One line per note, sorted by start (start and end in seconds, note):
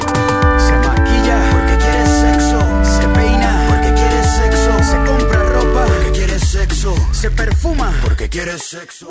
0.00 0.90 B3
0.00 0.87 D4
0.00 0.88 D5
0.00 1.78 G5
0.87 1.78 C#4
0.87 1.75 E4
0.87 2.67 A4
1.76 4.41 D4
1.76 2.67 D4
1.76 2.64 F#5
2.64 3.53 G3
2.64 3.51 B4
2.64 3.08 E5
3.11 3.31 F#5
3.31 3.53 G5
3.51 5.29 A3
3.51 6.16 A4
3.51 4.39 F#5
4.39 5.29 C#4
4.39 4.83 E5
4.86 6.19 D5
5.29 6.21 D3
5.29 6.18 F#4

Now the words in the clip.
Se maquilla porque quiere sexo. Se peina porque quiere sexo. Se compra ropa porque quiere sexo. Se perfuma porque quiere sexo.